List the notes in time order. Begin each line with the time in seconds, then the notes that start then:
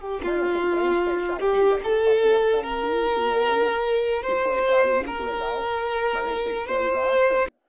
0.00 G4
0.22 F4
1.39 G4
1.83 A4
2.62 A#4
4.22 C5
5.06 A#4
6.66 C5